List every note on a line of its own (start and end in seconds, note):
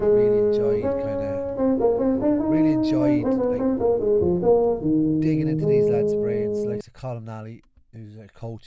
0.00 0.79 G#3
0.81 1.57 C#4
1.57 1.77 C4
1.79 1.98 A#3
1.98 2.18 C4
2.21 2.39 D4
2.39 2.99 D#4
2.99 3.19 D4
3.23 3.37 C4
3.37 3.57 B3
3.58 3.78 C4
3.79 3.99 A#3
3.99 4.19 G#3
4.21 4.41 F3
4.42 4.81 A#3
4.81 5.60 D#3
5.60 6.80 G#3